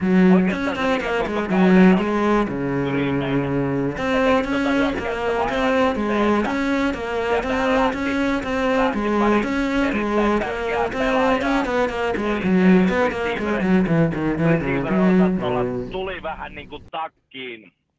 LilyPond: \new Staff \with { instrumentName = "cello" } { \time 4/4 \tempo 4 = 121 fis4 cis'8 c'8 ais8 gis8 fis4 | gis4 cis2. | c'4 cis'4 ais4 c'4 | gis4 cis'4 ais4 c'4 |
cis'4 c'4 gis4 cis'4 | gis4 ais4 c'4 cis'8 b8 | ais8 gis8 fis4 b8 ais8 gis8 fis8 | e8 dis8 e8 cis8 fis4 b,4 | }